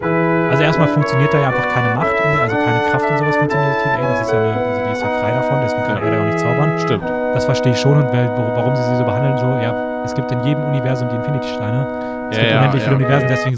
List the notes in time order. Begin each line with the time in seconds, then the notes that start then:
0.00 E3 E4 G#4 B4
0.49 E4
0.77 D4
0.99 C#4 A#4 C#5
1.48 B3 F#4 B4 D5
1.98 C#4 E4 A4 E5
2.48 D4 F#5
3.02 E5
3.21 D5
3.49 C#4 E4 A5
3.97 B3 C#5 G#5
4.27 A3 F#5
4.48 B3 B4
5.03 D#4
5.99 E3 G#4 E5
6.99 B3 D#4 F#5
13.00 G#4 D#5